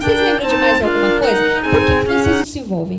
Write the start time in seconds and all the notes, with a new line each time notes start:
0.00 D4 A#4 G5
0.41 C4 D#4 C5 A5
0.80 D4 F4 A#4 F5
1.21 D#4 F#5
1.62 C4 G#4 G#5
2.05 C#4 F5
2.23 D#4 F#5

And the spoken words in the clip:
Vocês lembram de mais alguma coisa? Por que, que vocês não se envolvem?